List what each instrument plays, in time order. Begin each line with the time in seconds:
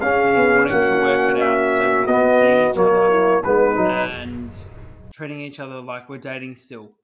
0.00 tuba C#4, trombone C#4, horn G#4, trumpet F5
0.35 tuba B3
0.69 tuba A#3, horn F#4, trumpet F#5
1.39 trumpet E5
2.06 tuba B3, trombone B3, trumpet D#5
2.74 tuba F#3, trombone A#3, trumpet C#5
3.09 horn E4
3.43 tuba G#3, trombone B3, horn D#4, trumpet B4
3.75 tuba F#3, trombone D#4